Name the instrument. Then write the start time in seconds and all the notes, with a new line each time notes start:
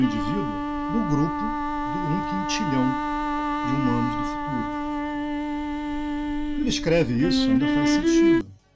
viola
0.00 D4
7.20 C4
7.61 D4
8.02 E4